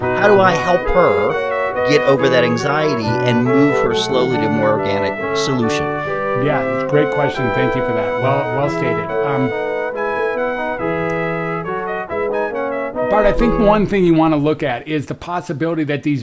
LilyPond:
<<
  \new Staff \with { instrumentName = "trumpet" } { \time 4/4 \tempo 4 = 139 b'4 dis''4 f''4 fis''8 e''8 | dis''4 cis''2 b'4 | e''4 fis''2 e''4~ | e''4 d''2 e''4 |
fis''4 g''4 fis''2 | e''4 fis''2 gis''4 | fis''4 e''2 cis''8 dis''8 | e''8 gis''8 fis''8 e''8 dis''4 cis''4 | }
  \new Staff \with { instrumentName = "horn" } { \time 4/4 fis'4 b'2 cis''4 | b'2 ais'4 fis'4 | a'4. g'8 a'8 fis'8 b'4 | a'2 b'4 c''4~ |
c''4 b'2~ b'8 a'8 | gis'4 cis''4 b'2~ | b'2. a'4 | b'4 cis''4 b'2 | }
  \new Staff \with { instrumentName = "trombone" } { \time 4/4 dis'4 fis'4 gis'4 fis'4~ | fis'4 gis'4 fis'8 e'8 d'4 | cis'8 b8 a4 d'2 | cis'4 fis'4 g'2 |
c'8 d'8 e'2 dis'4 | e'2 dis'4 e'4~ | e'8 dis'8 gis'2 fis'4 | e'8 dis'8 cis'4 dis'4 gis'4 | }
  \new Staff \with { instrumentName = "tuba" } { \time 4/4 b,4 b4 ais8 gis8 ais4 | b4 e4 fis4 b,4 | a8 g8 fis8 e8 d4 g4 | a4 d4 g4 c'4 |
a4 g8 a8 b4 b,4 | e4 a2 gis8 a8 | b4 e2 fis4 | gis4 ais4 b4 e4 | }
>>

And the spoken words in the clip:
How do I help her get over that anxiety and move her slowly to a more organic solution? Yeah, it's great question. Thank you for that. Well, well stated. Um, Bart, I think one thing you want to look at is the possibility that these